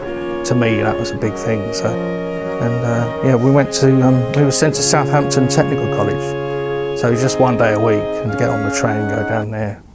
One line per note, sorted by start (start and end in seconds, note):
0.00 0.63 A#3
0.00 3.57 C#4
0.00 1.20 F4
0.00 1.18 C#5
0.63 1.21 G#3
1.20 1.79 F#3
1.20 3.54 A#4
1.20 4.74 D#5
1.79 2.38 F3
2.39 2.97 F#3
2.97 3.55 D#3
3.54 4.73 G#3
3.54 4.76 C4
3.54 9.43 G#4
4.73 7.08 C#3
4.73 7.09 F4
4.73 7.09 C#5
7.09 8.27 C4
7.09 8.26 D#4
7.09 8.26 D#5
8.26 9.44 C#4
8.26 8.87 C#4
8.26 8.84 F5
8.84 9.44 D#4
8.84 9.43 F#5